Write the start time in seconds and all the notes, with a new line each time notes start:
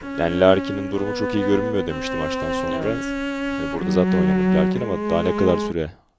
0.02 C#4
0.94 B3
1.89 C4
2.83 C#4
3.80 F#3
4.77 G#3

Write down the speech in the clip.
yani Larkin'in durumu çok iyi görünmüyor demişti maçtan sonra. Evet. Hani burada zaten oynamadı Larkin ama daha ne kadar süre